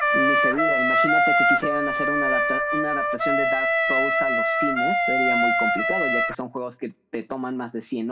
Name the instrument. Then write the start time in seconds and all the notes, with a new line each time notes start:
trumpet
0.00 D5
0.57 E5
1.07 F5
1.61 D5
3.19 E5
4.75 F5
5.78 E5